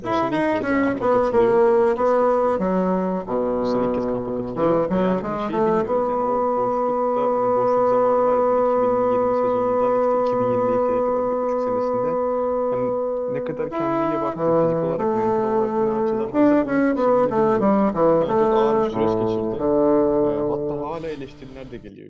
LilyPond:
\new Staff \with { instrumentName = "bassoon" } { \time 4/4 \tempo 4 = 92 e'8 dis'8 cis'8 b8 ais4 b4 | fis4 b,2 e8 fis8 | gis8 a8 b2.~ | b1~ |
b1~ | b4 e'4 e4 a4~ | a4 d'8 cis'8 b8 a8 g8 e8 | a4 a,4 d2 | }